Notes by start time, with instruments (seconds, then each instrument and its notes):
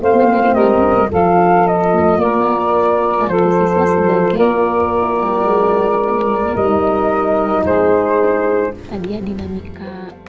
0.00 tuba A3, horn C4, saxophone C5, flute F5
0.54 tuba G3, saxophone A#4, flute D#5
1.09 tuba F3, horn F4, saxophone A4, flute F5
1.67 flute D#5
2.17 tuba A#3, saxophone A#4, flute D5
3.27 tuba F3, saxophone A4, flute C5
4.35 tuba A#3, saxophone A#4, flute D5
5.43 tuba G#3
6.55 tuba G3, horn D#4, flute D#5
7.64 tuba G#3, saxophone G#4, flute C5